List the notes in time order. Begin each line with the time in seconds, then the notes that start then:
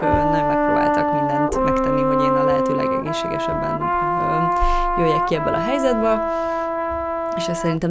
0.00 D4
1.54 C4
3.04 E4
3.80 F4
5.33 E4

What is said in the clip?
nagyon megpróbáltak mindent megtenni, hogy én a lehető legegészségesebben ö, jöjjek ki ebből a helyzetből, és ez szerintem